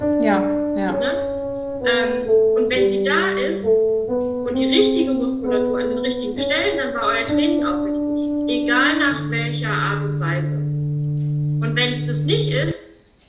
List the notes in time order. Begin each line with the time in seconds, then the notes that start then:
0.00 D4
0.90 C#4
1.81 B3
2.26 A3
2.74 G3
3.63 A3
4.08 B3
4.53 C4
5.44 B3
6.37 C#4
7.28 D4
9.10 D3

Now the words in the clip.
Ja, ja. Ne? Ähm, und wenn sie da ist und die richtige Muskulatur an den richtigen Stellen, dann war euer Training auch richtig. Egal nach welcher Art und Weise. Und wenn es das nicht ist,